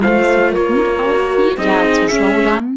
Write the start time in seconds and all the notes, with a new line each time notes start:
0.00 A3 F4 C5 F5
0.51 A#3 A#4 C#5
1.05 F#4
1.56 C4 D#4 G#4 D#5
2.08 C#4 E5